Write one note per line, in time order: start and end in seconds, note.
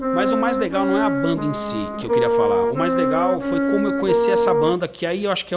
0.00 0.67 C4
0.70 1.35 C#4
1.35 2.03 G#3
2.07 2.73 A#3
2.73 3.38 C4
3.38 4.05 C#4
4.06 4.73 A#3